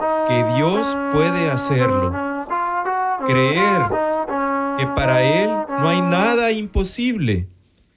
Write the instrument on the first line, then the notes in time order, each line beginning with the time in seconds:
trombone
0.00 D#4
0.73 C#4
1.78 C4
2.11 C#4
2.49 F4
2.85 F#4
3.19 C4
3.55 F4
3.92 D#4
4.29 C#4
5.00 D#4
5.68 C#4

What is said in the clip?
que Dios puede hacerlo, creer que para Él no hay nada imposible,